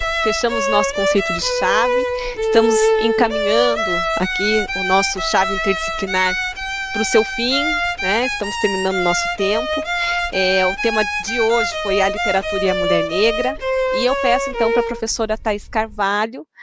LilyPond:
\new Staff \with { instrumentName = "violin" } { \time 4/4 \tempo 4 = 128 e''4 cis''4 d''8 e''8 b'4~ | b'4 a'2 d''4 | e''4 fis''4 g''4 e''4~ | e''4 fis''4 g''2 |
f''4 g''8 gis''8 ais''4 f''4 | dis''4 f''4 g''4 gis''4 | g''8 f''8 dis''4 f''8 dis''8 d''4 | dis''4 c''4 cis''4 ais'4 | }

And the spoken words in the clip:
fechamos nosso conceito de chave, estamos encaminhando aqui o nosso chave interdisciplinar para o seu fim, né? Estamos terminando nosso tempo. É, o tema de hoje foi a literatura e a mulher negra, e eu peço então para a professora Thais Carvalho